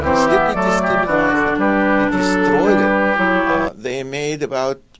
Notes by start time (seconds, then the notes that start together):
0.00 E3 C4 G4 C5
0.28 B3 E5
0.52 F#3 A3 A4 D5
0.82 G4
1.05 E3 D4 F#4
1.31 D3
1.57 G3 G4 B4
2.10 F#3 A4
2.63 G3 G4 B4
3.15 F#3 E4 C#5
3.45 E3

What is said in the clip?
They completely destabilized that country. They destroyed it. Uh, they made about